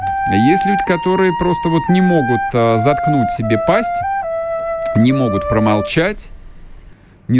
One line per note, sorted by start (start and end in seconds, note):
0.00 0.85 G5
0.85 1.88 A#5
1.88 2.51 G5
2.54 3.38 F5
3.41 3.81 E5
3.81 4.02 F5
4.02 4.22 G5
4.22 5.07 E5
5.08 5.92 D5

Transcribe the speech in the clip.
Есть люди, которые просто вот не могут uh, заткнуть себе пасть не могут промолчать. Не